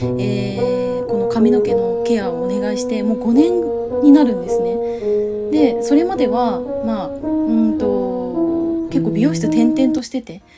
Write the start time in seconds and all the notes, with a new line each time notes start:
0.00 B2
0.57 B3
1.07 A#3
1.38 G#3
1.67 A#3
2.20 B3
3.33 A#3
3.90 B3
4.46 A#3
4.99 G#3
5.56 A#3
6.15 B3
6.65 C#4
7.22 D#4
7.79 B3
8.33 E4
8.90 E3
9.43 D#4